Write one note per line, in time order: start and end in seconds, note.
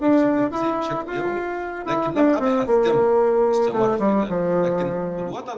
0.00 0.51 D4
0.51 1.04 E4
1.06 1.85 F4
1.85 2.12 E4
2.14 2.38 D4
2.38 2.65 C4
2.66 3.71 A#3
3.71 3.98 A3
3.99 4.25 G3
4.28 5.33 F3